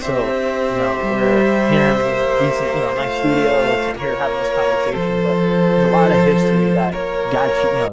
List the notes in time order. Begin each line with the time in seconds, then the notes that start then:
0.00 C4 G4 C5 E5
1.01 G3
2.00 A#3
2.95 A3 F4 F5
3.95 A#3 A#4 C#5
4.91 F3 A4 C5
6.91 A#3 A#4 C#5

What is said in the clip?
So, you know, we're here in this decent, you know, nice studio. We're t- here having this conversation, but there's a lot of history that got you, you know,